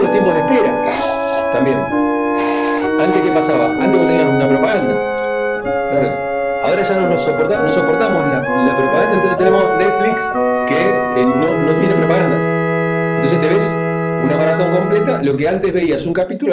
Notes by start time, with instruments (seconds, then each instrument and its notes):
0.00 tuba B3, trombone D4, horn B4, trumpet G#5
0.94 tuba C#4, trombone E4, horn C#5
1.89 tuba D4, trombone F4, horn A#4
2.80 tuba D#4, trombone F#4, trumpet F#5
3.76 tuba C4, trombone D#4, horn G#4
4.70 tuba G#3, trombone G#4, horn C5
5.61 tuba C#4, horn C#5, trumpet F5
7.02 tuba B3
7.51 tuba A#3, trombone C#4, trumpet F#5
8.42 tuba B3, trombone F4, trumpet G#5
8.91 tuba A#3
9.38 tuba A3, trombone F#4, trumpet F#5
10.32 tuba B3, horn B4, trumpet D#5
11.26 trumpet E5
11.49 tuba E3, trombone G#4